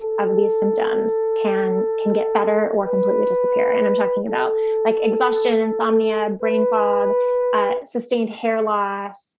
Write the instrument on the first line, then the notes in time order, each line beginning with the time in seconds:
horn
0.00 A4
2.82 B4
4.26 A4
6.40 B4